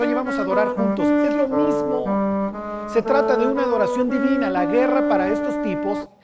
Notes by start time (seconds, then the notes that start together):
0.00 D4
0.24 C#4
0.48 B3
0.76 G3
0.97 D4
1.50 D3
2.04 G3
2.52 G#3
3.03 A3
3.53 B3
4.08 C#4
4.54 D4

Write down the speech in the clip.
Oye, vamos a adorar juntos. Es lo mismo. Se trata de una adoración divina. La guerra para estos tipos